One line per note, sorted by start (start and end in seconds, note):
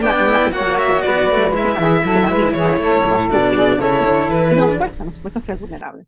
0.00 0.51 B3
0.00 0.26 D4
0.00 0.50 D5
0.00 0.51 G5
0.26 0.51 E4
0.51 1.01 A#3
0.51 1.52 F#4
0.51 1.04 C#5
0.51 0.77 F#5
0.78 1.01 E5
1.01 1.30 B3
1.01 1.78 B4
1.01 1.51 D5
1.30 1.51 A3
1.51 1.76 G#3
1.51 3.30 E4
1.51 2.52 E5
1.77 2.03 E3
1.77 2.03 G#4
2.04 2.28 F#3
2.04 2.29 A4
2.28 2.53 G#3
2.28 2.54 B4
2.52 2.76 E3
2.52 2.79 G#4
2.52 3.28 C#5
2.76 3.01 A3
2.76 3.53 A4
3.04 3.29 A2
3.29 3.77 B2
3.29 3.80 D4
3.29 3.80 D5
3.53 3.77 G#4
3.77 4.03 C#3
3.77 4.68 E4
3.77 4.53 A4
3.77 4.30 C#5
4.04 4.29 D3
4.29 4.79 E3
4.29 4.80 B4
4.56 4.81 G#4
4.68 4.81 D4